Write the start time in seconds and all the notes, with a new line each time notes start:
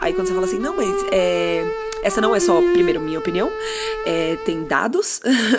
0.01 F#4
0.60 G4
1.17 A4
2.08 G4
2.38 F4
2.95 A4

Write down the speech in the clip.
Aí quando você fala assim, não, mas é, essa não é só, primeiro, minha opinião. É, tem dados,